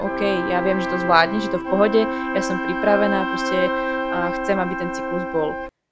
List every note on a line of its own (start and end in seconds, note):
0.00 5.68 E4
0.00 1.64 G4
0.00 1.62 C5
0.06 1.64 C3
1.62 5.69 C4
1.62 5.69 C5
1.62 5.68 G5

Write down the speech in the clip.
OK, ja viem, že to zvládne, že to v pohode, ja som pripravená, proste a chcem, aby ten cyklus bol.